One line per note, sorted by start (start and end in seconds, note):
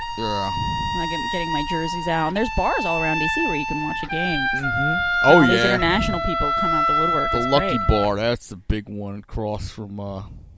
0.00 2.31 A#5
2.35 4.08 A5
4.09 4.62 G5
4.62 5.77 F5
5.77 8.08 E5